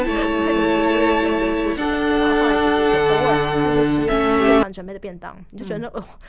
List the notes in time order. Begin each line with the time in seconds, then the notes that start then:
0.00 A3 E4 A5
0.08 C#5
1.76 D4 A4 F#5
2.92 D3
4.07 A3 C#4 E5
4.38 G4